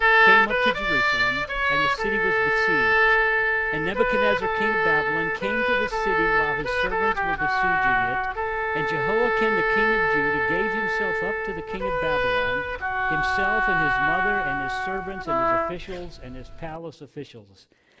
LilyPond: \new Staff \with { instrumentName = "oboe" } { \time 4/4 \tempo 4 = 122 a'4 b'8 d''4. cis''4 | a'1 | b'4 a'2 b'4 | a'4. b'8 a'8 g'8 fis'4~ |
fis'4 a'2.~ | a'1 | b'2 fis'2~ | fis'2. e'4 | }